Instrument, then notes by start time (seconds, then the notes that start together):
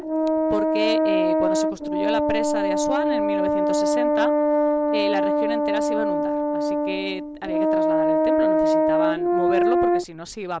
horn
0.00 D#4
1.79 D4
7.43 D#4
9.15 F4